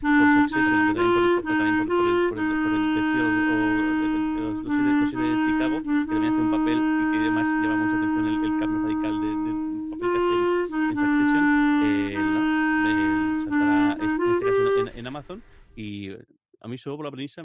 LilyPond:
\new Staff \with { instrumentName = "clarinet" } { \time 4/4 \tempo 4 = 129 d'4 dis'4 f'4 dis'4 | f'4 dis'2.~ | dis'2 d'4 dis'4~ | dis'8 d'8 dis'2.~ |
dis'1~ | dis'4. f'4. dis'8 d'8~ | d'2 dis'2~ | dis'4 d'4 dis'8 f'8 g'4 | }